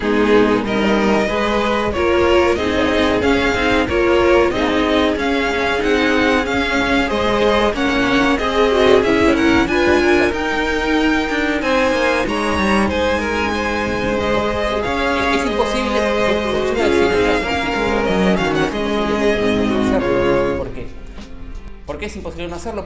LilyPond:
<<
  \new Staff \with { instrumentName = "violin" } { \time 4/4 \tempo 4 = 93 gis'4 dis''2 cis''4 | dis''4 f''4 cis''4 dis''4 | f''4 fis''4 f''4 dis''4 | fis''4 dis''4 e''8 fis''8 gis''4 |
g''2 gis''4 ais''4 | gis''2 dis''4 f''4 | dis''2 f''2 | dis''8 f''16 fis''16 dis''2 cis''4 | }
  \new Staff \with { instrumentName = "violin" } { \time 4/4 dis'4 ais'4 b'4 ais'4 | gis'2 ais'4 gis'4~ | gis'2. c''4 | cis''4 gis'4. ais'8 b'8 ais'8~ |
ais'2 c''4 cis''4 | c''8 ais'8 c''2 cis''4 | c''2 gis'4 ais'4~ | ais'8 fis'8 gis'4. fis'8 f'4 | }
  \new Staff \with { instrumentName = "viola" } { \time 4/4 b4 dis'4 gis'4 f'4 | dis'4 cis'8 dis'8 f'4 dis'4 | cis'4 dis'4 cis'4 gis'4 | cis'4 gis'8 fis'8 e'4 f'4 |
dis'1~ | dis'2 gis'2~ | gis'4. fis'8 f'8 dis'8 cis'4~ | cis'2 c'4 gis4 | }
  \new Staff \with { instrumentName = "cello" } { \time 4/4 gis4 g4 gis4 ais4 | c'4 cis'8 c'8 ais4 c'4 | cis'4 c'4 cis'4 gis4 | ais4 c'4 cis'4 d'4 |
dis'4. d'8 c'8 ais8 gis8 g8 | gis2. cis'4 | gis2 cis'8 c'8 ais8 gis8 | fis8 dis8 gis4 gis,4 cis4 | }
>>